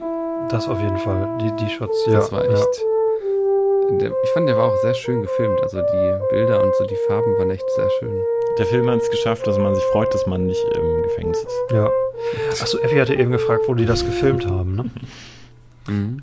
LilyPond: \new Staff \with { instrumentName = "horn" } { \time 4/4 \tempo 4 = 131 e'1 | a'4 b'4 a'4 g'4~ | g'4 c''2 ais'8 c''8~ | c''8 d''4 c''4. ais'4~ |
ais'8 c''4 ais'2~ ais'8~ | ais'8 c''2 ais'4.~ | ais'8 a'8 b'8 c''4 ais'8 a'8 ais'8~ | ais'8 a'16 g'16 a'4 f'2 | }